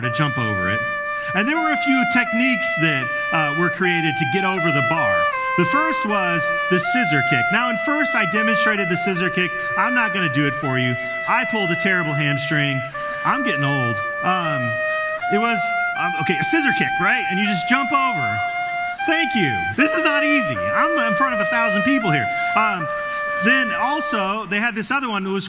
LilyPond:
\new Staff \with { instrumentName = "trumpet" } { \time 4/4 \tempo 4 = 79 d''2 f''4 e''4 | d''4 g''4 e''8 d''8 c''4 | d''4 f''4 e''4 d''8 e''16 f''16 | d''2 e''2~ |
e''4 d''2 dis''4 | f''4 g''2 f''4~ | f''4 g''4 dis''4 d''4 | dis''4 f''4 d''2 | }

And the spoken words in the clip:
to jump over it. And there were a few techniques that uh, were created to get over the bar. The first was the scissor kick. Now, in first, I demonstrated the scissor kick. I'm not going to do it for you. I pulled a terrible hamstring. I'm getting old. Um, it was, um, okay, a scissor kick, right? And you just jump over. Thank you. This is not easy. I'm in front of a thousand people here. Um, then also, they had this other one that was